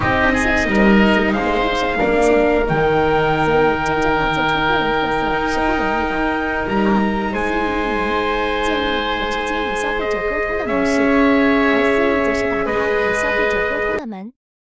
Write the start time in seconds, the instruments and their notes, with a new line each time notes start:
0.00 double bass C4, viola D#4, oboe G4, trumpet D#5
0.32 oboe G#4
0.66 double bass G3, oboe A#4
1.32 double bass G#3, oboe C5, trumpet F5
1.97 double bass A#3, viola D4, oboe A#4
2.65 double bass D#3, viola D#4, trumpet G5
5.32 double bass D#4
6.67 double bass G3, trumpet A#5
7.32 double bass G#3, oboe C5, trumpet G#5
10.00 viola G#4, trumpet D#5
10.66 double bass C#4, oboe C#5, trumpet E5
12.65 double bass G#3, oboe B4, trumpet D#5